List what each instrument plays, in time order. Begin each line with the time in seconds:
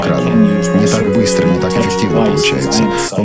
0.00 cello F3, viola C#4, violin G#4 C#5
1.02 cello F#3, violin B4
1.54 violin F#4 A#4
2.09 cello C#3, violin G#4
2.59 violin F4 A#4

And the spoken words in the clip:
экраном. Не так быстро, не так эффективно получается. У